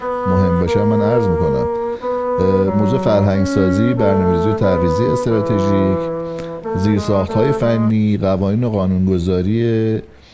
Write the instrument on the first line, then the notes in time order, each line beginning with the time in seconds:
bassoon
0.00 B3
0.65 A#3
2.00 B3
2.65 F#3
3.31 C#4
3.96 A3
4.60 B3
5.28 E3
6.63 A3
6.94 G#3
7.27 A3
7.60 G#3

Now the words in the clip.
مهم باشه من عرض می‌کنم. موضوع فرهنگسازی برنامه‌ریزی و طرحریزی استراتژیک زیرساخت های فنی قوانین و قانونگذاری